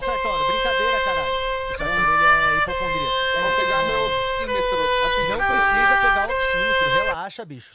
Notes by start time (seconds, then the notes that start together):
0.01 C5
1.78 D5
2.67 C5
4.47 B4
5.38 G4
6.28 C5